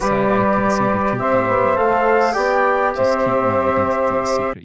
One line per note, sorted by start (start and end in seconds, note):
0.00 1.18 G3
0.00 1.75 G4
0.00 1.17 B4
0.00 1.18 D5
1.18 1.47 C4
1.18 2.33 C5
1.18 1.77 E5
1.48 1.77 B3
1.75 2.35 A3
1.75 2.33 A4
1.75 2.32 F5
2.32 2.94 B3
2.32 4.53 G4
2.32 2.92 D5
2.32 2.91 G5
2.95 4.53 C4
2.95 4.53 C5
2.95 4.53 E5